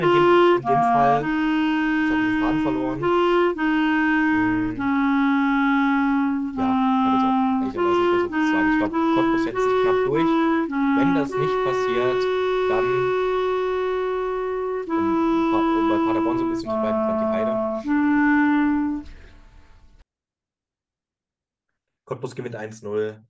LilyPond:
\new Staff \with { instrumentName = "clarinet" } { \time 4/4 \tempo 4 = 101 f'4 ais4 dis'2~ | dis'4 f'4 dis'2 | cis'2. c'4~ | c'4 f'4 dis'4 e'4 |
fis'4 e'4 cis'4 fis'4~ | fis'1~ | fis'4 e'2. | a2 d'2 | }